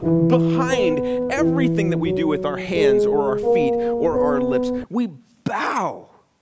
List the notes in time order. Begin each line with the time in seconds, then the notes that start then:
0.02 E3
0.69 B3
1.36 E3
2.03 F#3
2.74 G#3
3.42 A#3
4.13 B3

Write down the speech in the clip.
behind everything that we do with our hands or our feet or our lips. We bow.